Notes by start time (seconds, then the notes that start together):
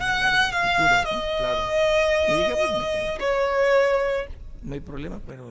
0.00 F#5
0.52 F5
1.04 D#5
3.19 C#5